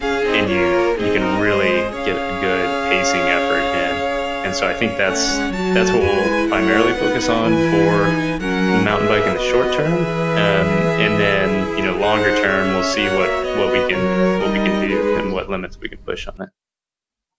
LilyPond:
<<
  \new Staff \with { instrumentName = "violin" } { \time 4/4 \tempo 4 = 125 f''8 dis''8 cis''4 dis''2 | f''1~ | f''2~ f''8 fis''4 a''8~ | a''8 gis''4 fis''2 gis''8~ |
gis''4. fis''4 e''4 dis''8~ | dis''8 e''2.~ e''8~ | e''4 fis''4 e''4 fis''8 e''8 | dis''4 cis''4 dis''4 b'4 | }
  \new Staff \with { instrumentName = "violin" } { \time 4/4 gis'4 ais'4 gis'8 ais'8 c''4 | cis''1~ | cis''1~ | cis''8 b'4 cis''4 b'4.~ |
b'4. ais'4 b'4.~ | b'1~ | b'4 c''4 cis''2~ | cis''8 b'8 ais'2 gis'4 | }
  \new Staff \with { instrumentName = "viola" } { \time 4/4 cis'8 dis'8 f'4 dis'4 gis'4~ | gis'1~ | gis'2~ gis'8 cis'4 fis'8~ | fis'4 e'4. dis'4 e'8~ |
e'8 dis'4 cis'4 gis'4 fis'8~ | fis'8 gis'2.~ gis'8~ | gis'2. fis'4~ | fis'2 dis'2 | }
  \new Staff \with { instrumentName = "cello" } { \time 4/4 cis'8 c'8 ais4 c'4 gis4 | cis'1~ | cis'2~ cis'8 a8 gis8 fis8~ | fis8 gis4 a4 b4 e8~ |
e4. fis4 gis8 ais8 b8~ | b8 e2.~ e8 | e'4 dis'4 cis'4 ais4 | b4 fis4 g4 gis4 | }
>>